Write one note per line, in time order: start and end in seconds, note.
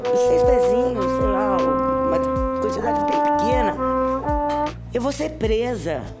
0.00 0.94 B3
0.94 2.81 C4
2.83 3.75 D4
3.75 4.22 C4
4.24 4.70 D4